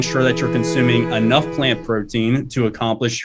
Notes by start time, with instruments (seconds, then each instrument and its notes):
0.00 cello E3, violin G#4 B4
0.08 viola E4